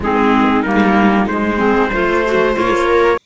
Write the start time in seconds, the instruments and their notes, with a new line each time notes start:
0.00 cello G#3, clarinet C4, viola D#4, trumpet G#4
0.62 cello G3, clarinet A#3, trumpet A#4
1.26 cello G#3, clarinet G#3, trumpet C5
1.57 clarinet C4, viola G#4
1.92 cello A3, clarinet F4, viola C5
2.25 clarinet F#4
2.53 cello A#3, clarinet F4, trumpet C#5
2.86 viola A#4